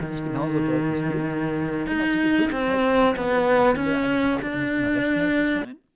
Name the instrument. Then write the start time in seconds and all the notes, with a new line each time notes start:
cello
0.00 D#3
1.86 D#4
2.52 C4
3.16 B3
3.75 C#4
4.41 D4